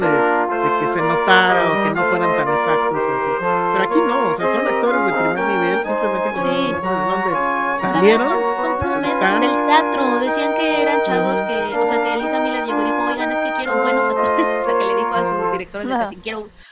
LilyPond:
<<
  \new Staff \with { instrumentName = "trumpet" } { \time 4/4 \tempo 4 = 123 ais'4 c''4 d''4 dis''4 | f''8 dis''8 d''4 c''2 | cis''4 dis''4 f''4 g''4 | gis''2 ais''4 gis''4 |
ais''2 gis''2~ | gis''4 g''2. | f''4 g''4 gis''4 g''4 | f''4 dis''4 cis''4 c''4 | }
  \new Staff \with { instrumentName = "saxophone" } { \time 4/4 f'2 ais'2 | c''4 ais'2 a'4 | ais'4 c''8 ais'8 gis'4 ais'4 | c''4 cis''2.~ |
cis''2~ cis''8 b'8 ais'4~ | ais'1~ | ais'1 | c''2~ c''8 ais'4 a'8 | }
  \new Staff \with { instrumentName = "trombone" } { \time 4/4 d'4 f'2 g'4 | f'2 g'4 f'4~ | f'4 gis'8 g'8 f'8 dis'8 cis'4 | dis'4 cis'4 fis'4 f'4 |
fis'2~ fis'8 f'4.~ | f'4 dis'2. | d'4 dis'4 f'4 dis'4 | c'4 f'2. | }
  \new Staff \with { instrumentName = "bassoon" } { \time 4/4 ais4 a4 ais4 f8 g8 | a4 ais4 dis4 f4 | ais4 c'4 cis'8 c'8 ais4 | gis4 f4 fis4 cis4 |
fis8 gis8 ais8 b8 cis'4 d'4~ | d'4 dis'4 dis2 | ais4 dis'4 d'4 dis'4 | a2 ais4 f4 | }
>>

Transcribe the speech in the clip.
De, de que se notara o que no fueran tan exactos en su... Pero aquí no, o sea, son actores de primer nivel, simplemente que pues, no sé de dónde La verdad salieron. son, promesas están. del teatro. Decían que eran chavos que, o sea, que Elisa Miller llegó y dijo, oigan, es que quiero buenos actores. O sea, que le dijo a sus directores de Ajá. casting, quiero,